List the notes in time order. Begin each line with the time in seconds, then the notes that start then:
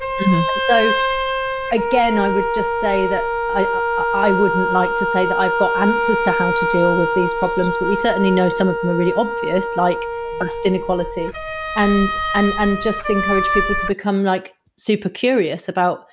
0.00 C5
1.75 A#4
11.33 D#5
13.04 D5